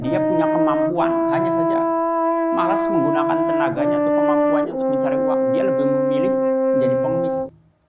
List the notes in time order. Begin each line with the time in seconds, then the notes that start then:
0.01 D#4
0.94 E4
3.75 D4
4.71 C4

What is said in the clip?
dia punya kemampuan. Hanya saja malas menggunakan tenaganya atau kemampuannya untuk mencari uang. Dia lebih memilih menjadi pengemis.